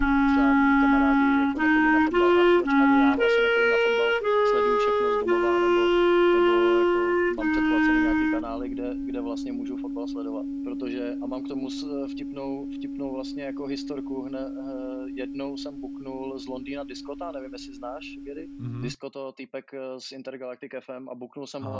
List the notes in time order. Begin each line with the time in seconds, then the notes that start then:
0.00 C#4
1.56 D#4
2.11 F4
2.63 C#4
3.17 A#4
4.21 G#4
5.24 F4
7.37 D#4
8.41 C#4